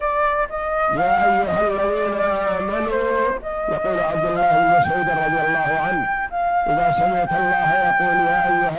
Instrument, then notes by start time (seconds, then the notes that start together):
flute
0.00 D5
0.49 D#5
0.96 F5
1.45 D#5
1.69 D5
2.90 C5
3.42 D#5
4.35 F5
4.83 G5
6.29 F5
7.26 G5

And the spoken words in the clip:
يا أيها الذين آمنوا يقول عبد الله بن مسعود رضي الله عنه إذا سمعت الله يقول يا أيها